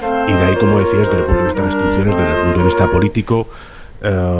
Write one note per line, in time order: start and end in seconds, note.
0.00 0.51 A3
0.00 0.51 C4
0.00 0.77 C5
0.00 0.26 F5
0.28 0.53 D#5
0.51 1.04 A#3
0.51 1.02 F4
0.51 1.03 C#5
0.77 1.27 A#4
1.03 1.28 D#3
1.03 1.30 F#4
1.03 1.54 C5
1.27 1.53 F3
1.27 1.41 F4
1.27 1.52 A4
1.41 1.54 D#4
1.53 2.05 G3
1.53 2.04 D4
1.53 2.05 A#4
2.04 2.56 A3
2.04 2.30 C4
2.04 2.57 C5
2.04 2.55 D#5
2.30 3.07 F4
2.55 3.12 A#3
2.55 3.08 A#4
2.55 3.07 C#5